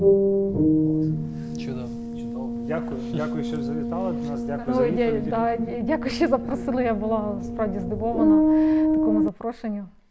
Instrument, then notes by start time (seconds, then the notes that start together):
tuba
0.00 G3
0.55 D#3
1.08 A#3
8.17 D#4